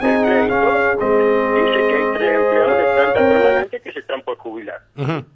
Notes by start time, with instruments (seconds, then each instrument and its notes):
0.00 tuba C4, trombone D#4, horn G#4, trumpet G#5
0.24 trumpet F#5
0.48 trombone C#4, tuba C#4, trumpet F5
0.99 tuba G#3, trombone C4, trumpet D#5
2.19 trombone G#4, horn C5
2.66 tuba C#4, horn C#5, trumpet F5
3.14 tuba C4, trombone A#4, trumpet G5
3.40 tuba A#3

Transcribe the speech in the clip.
del crédito, dice que hay tres empleados de plantas permanentes que se están por jubilar.